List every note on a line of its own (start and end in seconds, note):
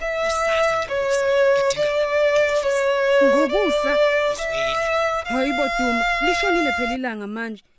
0.00 0.87 E5
0.88 1.75 C#5
1.75 2.62 D5
2.62 3.49 C#5
3.49 4.36 D5
4.38 5.25 E5
5.25 6.96 F5